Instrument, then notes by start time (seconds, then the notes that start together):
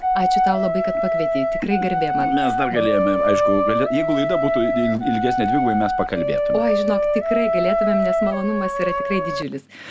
flute
0.00 F#5
0.52 E5
1.67 F#5
2.74 D5
3.85 E5
4.98 F#5
6.10 D5
7.20 E5
8.31 C#5